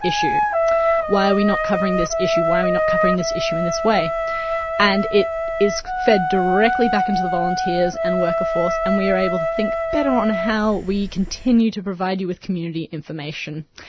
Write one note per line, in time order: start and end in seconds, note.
0.00 0.52 G#5
0.52 1.02 E5
1.02 2.08 D#5
2.09 2.62 E5
2.62 3.15 D#5
3.17 5.83 E5
5.84 7.92 F#5
7.92 10.58 E5